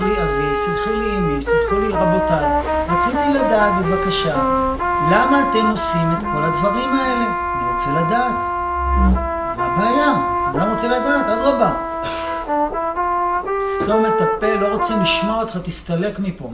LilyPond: \new Staff \with { instrumentName = "trombone" } { \time 4/4 \tempo 4 = 125 gis'2. ais'8 g'8 | dis'4 d'8 dis'8 f'8 d'8 dis'8 f'8 | g'4 c'4 f'2 | e'4 f'2.~ |
f'2. e'4 | f'2 e'2~ | e'2 d'8 e'8 f'4 | g'4 a'4 g'8. f'16 e'4 | }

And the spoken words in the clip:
לי אבי, סלחי לי אמי, סלחו לי רבותיי. רציתי לדעת בבקשה, למה אתם עושים את כל הדברים האלה? אני רוצה לדעת. מה הבעיה? אדם רוצה לדעת, אדרבה. סתום את הפה, לא רוצים לשמוע אותך, תסתלק מפה.